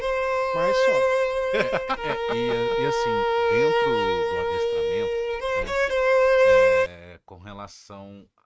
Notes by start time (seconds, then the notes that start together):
0.00 C5
1.96 A#4
5.40 C5
5.66 C#5
5.89 C5